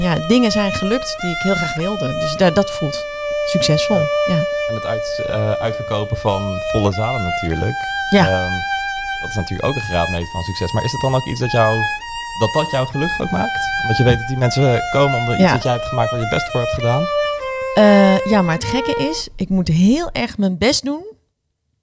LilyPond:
\new Staff \with { instrumentName = "violin" } { \time 4/4 \tempo 4 = 100 dis''2 f''4 dis''4 | d''1~ | d''2~ d''8 dis''4 f''8~ | f''8 g''2.~ g''8 |
gis''4 ais''2 gis''4 | ais''4. gis''8 g''2 | f''2 dis''4 f''8 dis''8 | d''4 c''2 ais'4 | }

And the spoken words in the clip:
Ja, dingen zijn gelukt die ik heel graag wilde. Dus daar, dat voelt succesvol. Ja. Ja. En het uit, eh, uitverkopen van volle zalen natuurlijk. Ja. Ehm, dat is natuurlijk ook een graadmeter van succes. Maar is het dan ook iets dat jou, dat, dat jou gelukkig ook maakt? Omdat je weet dat die mensen komen omdat iets dat jij hebt gemaakt waar je best voor hebt gedaan? Eh, ja, maar het gekke is, ik moet heel erg mijn best doen